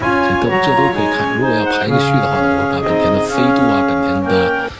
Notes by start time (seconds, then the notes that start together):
0.00 C#4 F4 C#5 G#5
0.46 F#3 F#4 A#5
0.72 F4
0.92 G#3 D#4 G#5
1.16 C#4
1.38 D#4 C5
1.64 F#5
1.86 C#3 C#4 G#4 F5
2.35 C#4
2.81 C4 D#4 D#5
3.28 C#4 F5
4.22 A#3 A#4 G5